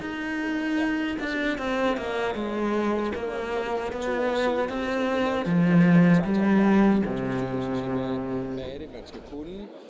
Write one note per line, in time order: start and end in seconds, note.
0.00 1.17 D#4
1.19 1.58 D4
1.58 1.97 C4
1.97 2.34 A#3
2.34 3.12 G#3
3.14 3.92 A#3
3.92 4.69 B3
4.69 5.45 C4
5.45 6.23 F3
6.24 7.02 G3
7.06 8.61 C3